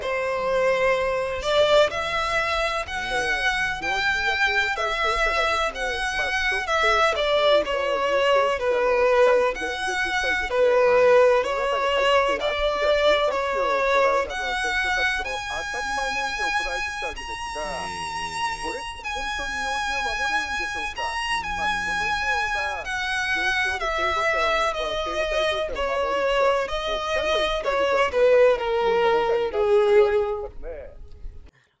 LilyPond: \new Staff \with { instrumentName = "violin" } { \time 4/4 \tempo 4 = 63 c''4. d''8 e''4 fis''4 | g''4 e''4 fis''4 e''8 d''8 | cis''4 b'4 fis''4 b'4 | cis''4 d''4 cis''4 fis''4 |
gis''2 ais''2 | gis''2 ais''8 gis''4. | fis''4 e''4 dis''4 cis''4 | dis''4 cis''8 b'8 ais'4 gis'4 | }